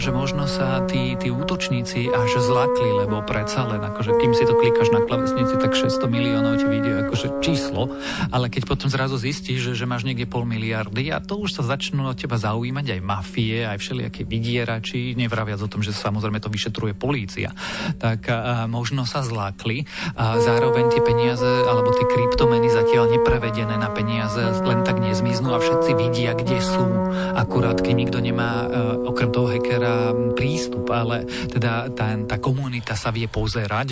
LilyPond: \new Staff \with { instrumentName = "bassoon" } { \time 4/4 \tempo 4 = 59 fis2 b4 gis4 | ais4 c'4 cis'4 cis4 | fis1~ | fis1~ |
fis1 | ais4 b4 ais4 gis4 | fis4 e4 fis4 fis,4 | b,1 | }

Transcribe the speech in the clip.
že možno sa tí, tí útočníci až zlakli, lebo predsa len, akože kým si to klikáš na klavesnici, tak 600 miliónov ti vidie akože číslo, ale keď potom zrazu zistíš, že, že máš niekde pol miliardy a to už sa začnú od teba zaujímať aj mafie, aj všelijaké vydierači, nevraviac o tom, že samozrejme to vyšetruje polícia, tak a, možno sa zlákli a zároveň tie peniaze alebo tie kryptomeny zatiaľ neprevedené na peniaze len tak nezmiznú a všetci vidia, kde sú. Akurát, keď nikto nemá a, okrem toho hackera prístup, ale teda tá, tá komunita sa vie pozerať,